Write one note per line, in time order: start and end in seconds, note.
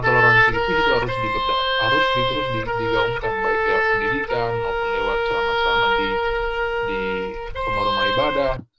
0.02 0.52 A4
0.52 1.06 A#4
1.07 2.66 C5
2.66 3.19 A#4
3.22 4.28 A4
4.28 7.49 A#4
7.54 8.57 C5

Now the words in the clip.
toleransi itu itu harus diberda harus diterus digaungkan baik lewat pendidikan maupun lewat ceramah-ceramah di di rumah-rumah ibadah,